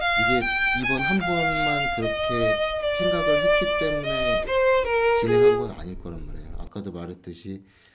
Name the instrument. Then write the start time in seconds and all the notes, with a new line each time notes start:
violin
0.00 F5
0.41 G5
0.83 G#5
0.98 G5
1.20 F5
2.01 D#5
2.82 D5
4.03 D#5
4.47 C5
4.84 A#4
5.27 G#4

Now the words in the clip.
이게 이번 한 번만 그렇게 생각을 했기 때문에 진행한 건 아닐 거란 말이에요. 아까도 말했듯이